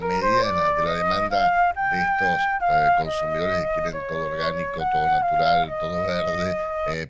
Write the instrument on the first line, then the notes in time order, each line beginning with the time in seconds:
flute
0.00 A#4
0.21 C5
0.42 D5
0.86 D#5
1.29 F5
1.75 G5
2.60 F5
3.04 D#5
3.92 C#5
4.78 F#5
5.22 F5
5.67 D#5